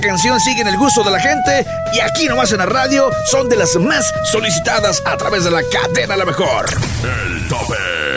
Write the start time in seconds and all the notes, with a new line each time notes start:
0.00 A5
0.52 G#5
1.07 F#5
1.64 E5
2.17 D#5
2.44 C#5
2.74 D#5
3.28 B4
3.82 D#5
4.37 E5
4.67 D#5
4.93 C#5
5.48 B4
6.06 C#5